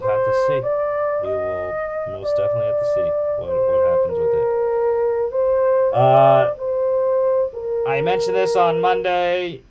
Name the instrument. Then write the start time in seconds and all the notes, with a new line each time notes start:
horn
0.01 C5
0.62 D5
1.24 D#5
2.22 D5
3.47 C5
4.08 A#4
5.31 C5
5.92 D5
6.57 C5
7.53 A#4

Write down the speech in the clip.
have to see. We will most definitely have to see what what happens with it. Uh, I mentioned this on Monday,